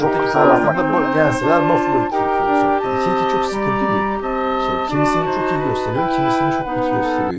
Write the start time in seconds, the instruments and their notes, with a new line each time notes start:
0.00 bassoon D#4, clarinet G4, oboe A#4, flute G5
0.33 bassoon D4, clarinet F4
0.72 bassoon C4, clarinet D#4, oboe C5
1.40 bassoon D4, clarinet F4, flute A5
2.10 bassoon D#4, clarinet G4, oboe A#4, flute G5
2.45 bassoon D4
2.79 bassoon C4, oboe D#5, flute A5
3.47 bassoon G3, oboe D5, flute A#5
4.21 bassoon C4, oboe D#5, flute A5
4.87 bassoon D4, clarinet F#4, oboe D5
5.25 bassoon D#4, oboe C5
5.59 oboe B4
5.93 clarinet E4, bassoon E4, flute G5
6.63 bassoon B3, clarinet D#4, flute F#5
7.02 oboe A4